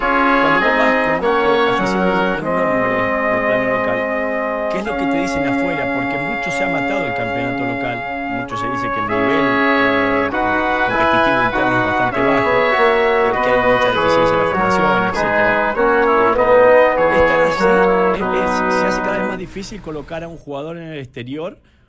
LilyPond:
<<
  \new Staff \with { instrumentName = "trumpet" } { \time 4/4 \tempo 4 = 99 cis''4 dis''4 fis''2 | dis''1 | f''1~ | f''2 cis''4 e''4~ |
e''4 fis''4 gis''4 fis''4 | e''2 dis''4 cis''4~ | cis''4 b'4 cis''4 dis''4 | cis''2 b'2 | }
  \new Staff \with { instrumentName = "oboe" } { \time 4/4 gis'2 cis''4 ais'4 | gis'1~ | gis'1~ | gis'2. cis''4~ |
cis''4 b'2. | cis''2 b'2 | ais'4 gis'4 fis'8 e'8 dis'4 | gis'4 fis'8 e'8 dis'2 | }
  \new Staff \with { instrumentName = "trombone" } { \time 4/4 f'4 dis'4 cis'2 | c'1 | cis'1~ | cis'2. gis'4~ |
gis'4 fis'4 e'4 fis'4 | gis'4 fis'2 gis'4 | fis'4 dis'4 cis'4 b4~ | b4 ais4 fis2 | }
  \new Staff \with { instrumentName = "bassoon" } { \time 4/4 cis'4 c'4 ais4 fis4 | gis1 | cis'2 cis2~ | cis2. cis'4~ |
cis'4 dis'4 e'4 dis'4 | cis'8 b8 ais4 b4 e4 | fis4 gis4 ais4 b4 | e4 fis4 b,2 | }
>>